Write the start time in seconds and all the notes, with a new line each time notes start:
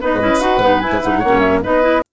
0.00 B3 D#4 B4 D#5
0.19 C#4 E4
0.39 D#4 F#4 F#5
0.61 B3 D#4
0.80 E4 G#5
1.02 D#4 F#5
1.18 A#3 C#5
1.25 C#4
1.39 E5
1.62 B3 D#4 B4 D#5
1.81 E4